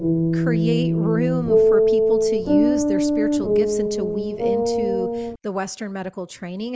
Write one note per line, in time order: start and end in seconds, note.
0.00 1.45 E3
1.47 2.44 A3
2.46 3.43 D4
3.44 4.39 G#3
4.39 5.36 A#3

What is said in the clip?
create room for people to use their spiritual gifts and to weave into the Western medical training.